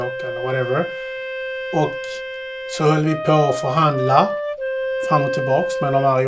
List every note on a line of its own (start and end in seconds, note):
0.00 3.03 C5
3.03 3.79 D#5
3.82 4.57 D5
4.57 6.09 C5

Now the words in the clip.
åka eller whatever. Och så höll vi på att förhandla fram och tillbaks med de här